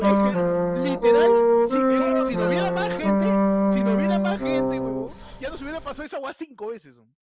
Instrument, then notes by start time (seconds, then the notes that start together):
bassoon
0.00 G3
0.32 F3
1.01 A#3
1.68 C4
2.32 F3
3.02 G3
4.38 C3